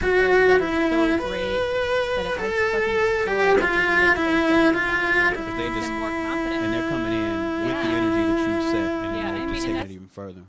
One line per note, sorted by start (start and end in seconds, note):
0.01 0.59 F#4
0.59 1.18 E4
1.18 2.37 B4
2.38 3.27 A4
3.27 3.56 G4
3.61 4.16 F4
4.16 4.73 E4
4.73 5.33 F4
5.35 9.80 E4